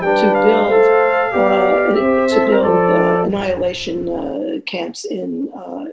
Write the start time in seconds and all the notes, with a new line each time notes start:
0.00 G3 D4 B4 G5
0.34 F5
0.65 A3 A4 C5
1.32 B3 G4 D5
1.95 C4 E5
2.01 C5
2.30 A4
2.50 A#4
2.63 F3 A4 D5